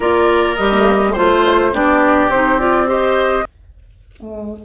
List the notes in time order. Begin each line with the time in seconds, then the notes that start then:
0.00 A#3 F4 A#4 D5
0.56 G3 G4 D#5
1.12 A3 F4 C5
1.72 B3 D4 G4 D5
2.28 C4 D#4 C5
2.59 F4 D5
2.86 G4 C5 D#5